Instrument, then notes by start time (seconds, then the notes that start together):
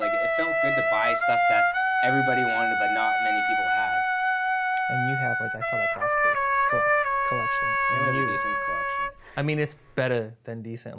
trumpet
0.00 E5
1.20 F5
1.73 F#5
5.60 E5
6.00 D5
6.34 C#5
6.69 D5
7.04 C#5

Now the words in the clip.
Like it felt good to buy stuff that everybody wanted but not many people had. And you have like I saw that glass case collect collection. Yeah, we have you, a decent collection. I mean, it's better than decent.